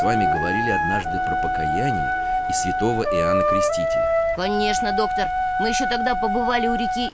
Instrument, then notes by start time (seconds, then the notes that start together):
flute
0.00 F#5
0.34 G#5
1.02 F#5
3.03 D5
3.68 E5
4.39 F#5